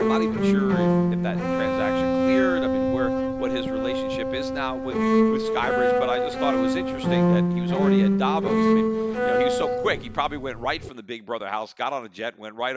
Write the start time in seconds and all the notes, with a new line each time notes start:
0.00 A3
0.36 G3
0.71 F3
1.39 C4
4.93 A3
5.64 B3
6.34 C4
7.04 F3
7.73 G3
8.48 A3
9.14 B3